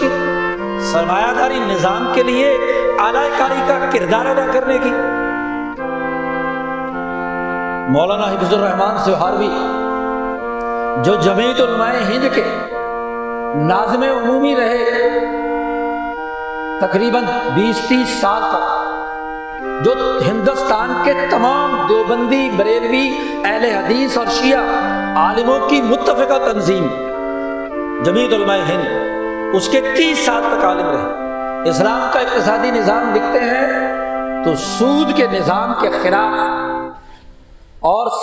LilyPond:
<<
  \new Staff \with { instrumentName = "flute" } { \time 4/4 \tempo 4 = 52 c''2 d''4 c''4 | ais'4 c''4 a'4 ais'4 | c''4 d''4 dis''4 d''4~ | d''4 f''4 g''2~ |
g''2 a''2~ | a''4 g''4 f''4 e''4 | d''4 c''4 d''4 e''4 | f''4 e''4 d''4 c''4 | }
  \new Staff \with { instrumentName = "oboe" } { \time 4/4 a'8 ais'8 c''4. ais'4 a'8 | f'4 g'4 f'4 e'4 | f'1~ | f'4 ais'2.~ |
ais'4 dis''8 c''2~ c''8 | d''2. c''8 ais'8 | a'2 g'2~ | g'1 | }
  \new Staff \with { instrumentName = "clarinet" } { \time 4/4 f'2.~ f'8 dis'8 | d'4 c'2 ais4 | c'4 ais4 a4 ais4~ | ais4 d'4 dis'2~ |
dis'4 g'4 f'2~ | f'8 e'8 d'4 g'2 | f'4 e'4 d'4 c'4 | d'4 c'4 b4 e'4 | }
  \new Staff \with { instrumentName = "bassoon" } { \time 4/4 f8 g8 a8 f8 ais4 f4 | ais,4 e4 f4 g4 | a4 ais4 f4 ais4~ | ais2 dis'2~ |
dis'4 c'4 f4 f'8 e'8 | d'8 c'8 ais8 g8 a8 b8 c'8 cis'8 | d'4 a4 b4 c'4 | b4 c'4 g4 c4 | }
>>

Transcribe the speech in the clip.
کی۔ سرمایہ داری نظام کے لیے اعلی کاری کا کردار ادا کرنے کی۔ مولانا حفظ الرحمان سے ہاروی جو جمیت علماء ہند کے نازم عمومی رہے تقریباً بیس تیس سال تک، جو ہندوستان کے تمام دیوبندی، بریلوی، اہل حدیث اور شیعہ عالموں کی متفقہ تنظیم جمیت علماء ہند۔ اس کے تیس سال تک عالم رہے۔ اسلام کا اقتصادی نظام لکھتے ہیں تو سود کے نظام کے خلاف اور